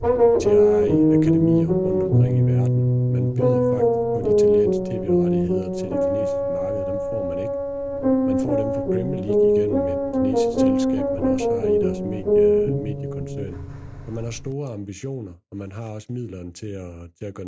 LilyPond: \new Staff \with { instrumentName = "tuba" } { \time 4/4 \tempo 4 = 142 b8 ais8 gis4 dis4 e4 | fis4 b,2. | b4 ais4 gis4 fis4 | f4 fis4 cis'2~ |
cis'2. c'4 | cis'4 fis4 gis4 cis'4 | c'8 ais8 c'4 cis'8 c'8 ais8 gis8 | fis4 gis4 cis2 | }